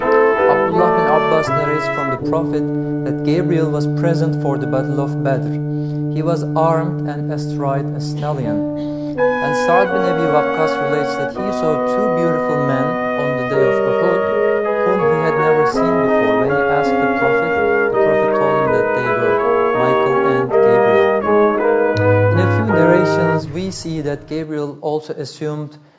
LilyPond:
<<
  \new Staff \with { instrumentName = "trumpet" } { \time 4/4 \tempo 4 = 82 a'4 d''4 e''4 fis''4~ | fis''1~ | fis''1~ | fis''8 gis''4 fis''2 dis''8~ |
dis''1~ | dis''8 cis''4 dis''4 f''4.~ | f''8 dis''8 cis''8 b'4 cis''4. | dis''4 cis''8 b'4. ais'4 | }
  \new Staff \with { instrumentName = "horn" } { \time 4/4 e'4 a'2.~ | a'1~ | a'1~ | a'8 b'4 cis''2 b'8~ |
b'2~ b'8 cis''4. | b'8 ais'4 gis'2 ais'8~ | ais'2 gis'4 g'4 | ais'8 g'8 dis'4. f'8 g'4 | }
  \new Staff \with { instrumentName = "trombone" } { \time 4/4 c'8 b8 a4 e'4 d'4~ | d'1~ | d'1~ | d'4. cis'2 fis'8~ |
fis'2~ fis'8 ais'4. | gis'4 fis'8 e'8 dis'8 cis'4.~ | cis'8 dis'4. e'4 dis'8 cis'8 | ais4 gis8 ais8 b8 cis'8 dis'4 | }
  \new Staff \with { instrumentName = "tuba" } { \time 4/4 a8 g8 fis4 cis4 d4~ | d1~ | d2.~ d8 d'8~ | d'8 b4 ais2 b8~ |
b2~ b8 g4 gis8~ | gis8 ais4 c'4 cis'8 c'8 ais8 | gis8 g4 gis4 ais4. | g4 gis4 gis,4 dis4 | }
>>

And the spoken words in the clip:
Abdullah bin Abbas narrates from the Prophet that Gabriel was present for the battle of Badr. He was armed and astride a stallion. And Sa'ad bin Abi Waqqas relates that he saw two beautiful men on the day of Uhud whom he had never seen before. When he asked the Prophet, the Prophet told him that they were Michael and Gabriel. In a few narrations, we see that Gabriel also assumed